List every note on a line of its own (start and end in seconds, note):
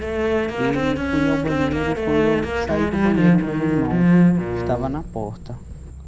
0.00 0.49 A3
0.49 0.74 A#3
0.74 0.96 C4
0.96 1.45 C#4
1.48 1.71 C4
1.71 1.96 A#3
1.96 2.43 A3
2.43 2.67 A#3
2.68 2.92 G#3
2.92 3.15 G3
3.15 3.39 F3
3.41 3.90 D#3
3.91 4.38 F3
4.38 4.87 A#2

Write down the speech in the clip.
E fui ao banheiro, quando eu saí do banheiro, meu irmão estava na porta,